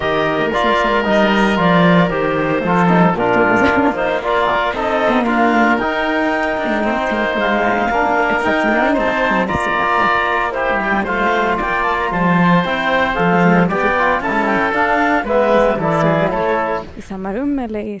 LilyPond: <<
  \new Staff \with { instrumentName = "clarinet" } { \time 4/4 \tempo 4 = 114 dis''4 d''4 dis''4 d''4 | c''2 ais'4. c''8 | d''4 dis''4 f''4 g''4~ | g''2 f''2 |
g''4 a''4 ais''2 | c''8 g''8 f''4 g''8 a''16 ais''16 a''4 | g''4 f''4 g''4 a''8 g''8 | f''4 e''4 d''4 cis''4 | }
  \new Staff \with { instrumentName = "oboe" } { \time 4/4 ais'1~ | ais'4 a'4 f'2 | ais'4 a'4 ais'2~ | ais'4 c''2 ais'4~ |
ais'4 c''4 d''2 | g'4 c''4 d''4 c''4~ | c''2 d''4 a'4~ | a'4 b'4 a'8 gis'8 a'4 | }
  \new Staff \with { instrumentName = "trombone" } { \time 4/4 g'4 f'4 dis'4 f'4 | g'4 f'8 dis'8 d'4. dis'8 | f'4 dis'4 f'4 dis'4~ | dis'2. d'4 |
dis'2 f'2 | e'4 f'2. | e'4 a'4 g'8 f'8 e'4 | d'4 b4 e'2 | }
  \new Staff \with { instrumentName = "cello" } { \time 4/4 dis4 ais4 g4 f4 | dis4 f4 ais,4 ais4~ | ais4 c'4 d'4 dis'4~ | dis'8 d'8 c'8 ais8 gis4 ais4 |
dis'8 d'8 c'4 ais2~ | ais8 g8 a4 ais4 f4 | c'4 f4 b4 cis'4 | d'4 gis4 e4 a4 | }
>>